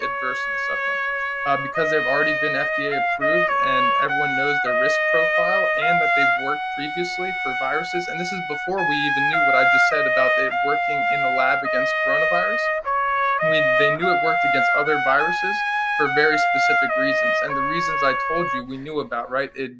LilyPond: \new Staff \with { instrumentName = "trumpet" } { \time 4/4 \tempo 4 = 103 cis''2. dis''4~ | dis''4 f''8 dis''8 cis''4 fis''4 | dis''2 f''4 fis''4~ | fis''2. gis''4 |
f''4 dis''4 f''2 | dis''2 cis''4 dis''4 | f''4. fis''8 gis''4. fis''8 | f''4 dis''4 cis''2 | }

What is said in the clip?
adverseness of them uh, because they've already been FDA approved and everyone knows their risk profile and that they've worked previously for viruses. And this is before we even knew what I just said about it working in the lab against coronavirus we they knew it worked against other viruses for very specific reasons. And the reasons i told you we knew about right? It,